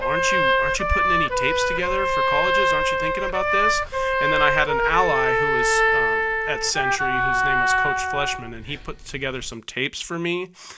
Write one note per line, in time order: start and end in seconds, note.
0.00 0.78 C5
0.78 1.30 D5
1.30 1.81 B4
1.81 3.32 C5
3.32 3.84 D5
3.92 4.67 C5
4.67 4.91 A#4
4.91 6.72 A4
6.74 6.97 G4
6.97 8.53 F#4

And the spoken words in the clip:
aren't you aren't you putting any tapes together for colleges? Aren't you thinking about this?" And then I had an ally who was um, at Century, whose name was Coach Fleshman, and he put together some tapes for me.